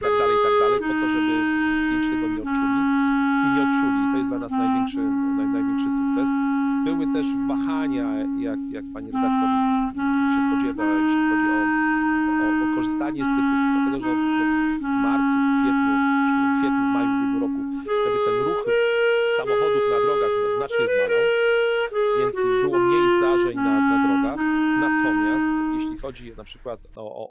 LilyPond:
\new Staff \with { instrumentName = "clarinet" } { \time 4/4 \tempo 4 = 74 gis'4 dis'2 cis'4~ | cis'4. c'8 cis'2~ | cis'2.~ cis'16 c'8.~ | c'16 cis'4 dis'2~ dis'8.~ |
dis'16 cis'4 dis'4 cis'4.~ cis'16~ | cis'2 gis'4 ais'4 | gis'4. ais'16 b'16 ais'4 gis'8 fis'8 | f'4 cis'4 dis'2 | }